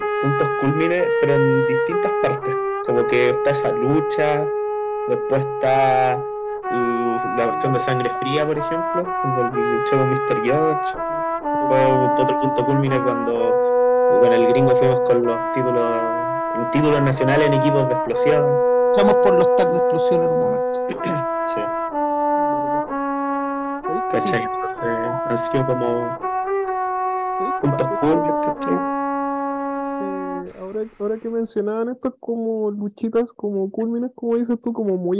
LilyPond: \new Staff \with { instrumentName = "trombone" } { \time 4/4 \tempo 4 = 63 gis'4 ais'4 gis'8 g'8 gis'4~ | gis'2. fis'4~ | fis'4 e'8 fis'8 gis'4 fis'8 e'8 | d'4. cis'8 b2 |
e'2 dis'4 b4~ | b2 e'4 d'4 | cis'4 fis'4 e'4. fis'16 g'16 | fis'4 e'8 d'8 cis'2 | }